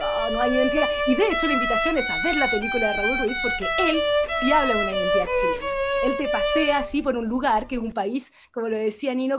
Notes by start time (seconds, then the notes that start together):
0.00 D5
1.29 E5
1.95 F#5
2.61 G5
3.28 F#5
3.61 E5
3.93 D5
4.28 E5
4.92 D5
5.25 B4
5.61 C#5
6.23 D5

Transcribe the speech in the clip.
oh, no hay identidad. Y de hecho la invitación es a ver la película de Raúl Ruiz porque él sí habla de una identidad chilena. Él te pasea así por un lugar que es un país, como lo decía Nino,